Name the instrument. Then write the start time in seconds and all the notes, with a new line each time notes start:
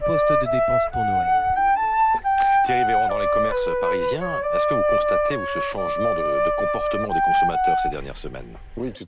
flute
0.00 D5
0.45 E5
0.91 F#5
1.55 G5
1.75 A5
2.23 G5
2.66 F#5
3.08 D5
3.50 B4
4.20 C#5
4.42 D5
5.29 C#5
5.76 D5
7.08 G5
7.50 F#5